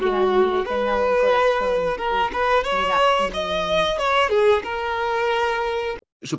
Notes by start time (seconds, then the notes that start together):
0.00 F#4
0.65 B4
1.97 A#4
2.32 B4
2.64 C#5
3.33 D#5
3.98 C#5
4.29 G#4
4.63 A#4